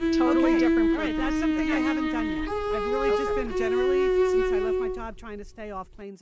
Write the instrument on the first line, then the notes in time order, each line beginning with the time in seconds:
viola
0.00 E4
0.98 D#4
2.47 G#4
3.50 F#4